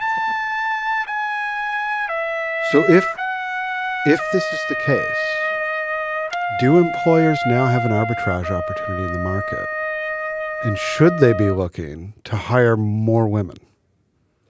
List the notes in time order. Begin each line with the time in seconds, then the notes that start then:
0.00 A5
1.06 G#5
2.08 E5
3.17 F#5
4.18 D#5
6.30 F5
8.42 D#5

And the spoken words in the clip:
So So if if this is the case, do employers now have an arbitrage opportunity in the market? And should they be looking to hire more women?